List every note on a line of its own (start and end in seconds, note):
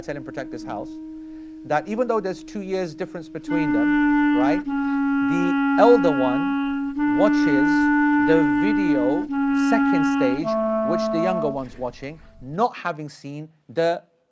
0.00 3.46 D#4
3.46 4.62 D4
4.65 6.94 C#4
6.94 9.25 D4
9.28 10.41 C#4
10.41 11.56 A3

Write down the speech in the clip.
tell in Protect This House, that even though there's two years difference between them, right, the elder one watches the video second stage, which the younger one's watching, not having seen the,